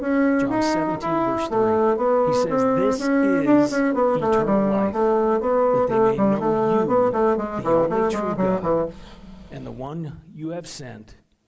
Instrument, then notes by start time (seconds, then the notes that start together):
bassoon
0.00 C#4
0.49 D#4
1.01 E4
1.50 A3
1.96 B3
2.49 C4
2.98 C#4
3.44 D4
3.70 C#4
3.94 B3
4.20 A3
4.45 G3
4.92 A3
5.40 B3
5.88 A3
6.17 G3
6.39 A3
6.87 B3
7.12 A3
7.36 G#3
7.63 E3
7.89 A3
8.11 G#3
8.37 F#3
8.62 E3